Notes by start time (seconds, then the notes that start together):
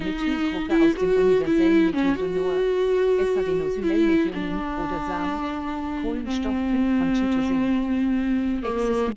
0.00 D#4
0.69 E4
0.96 F#4
1.45 E4
1.93 C#4
2.15 F#4
3.83 E4
4.34 D4
6.24 C4
8.62 A#3